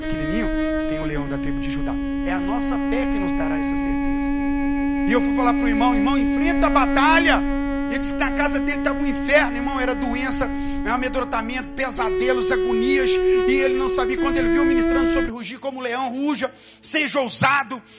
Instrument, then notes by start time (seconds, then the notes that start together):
viola
0.00 D#4
1.14 C#4
11.97 F#4
14.17 E4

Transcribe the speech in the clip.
pequenininho, tem o leão da tribo de Judá. É a nossa fé que nos dará essa certeza. E eu fui falar para o irmão, irmão, enfrenta a batalha. Ele disse que na casa dele estava um inferno, irmão, era doença, amedrontamento, pesadelos, agonias, e ele não sabia. Quando ele viu ministrando sobre rugir como leão, ruja, seja ousado,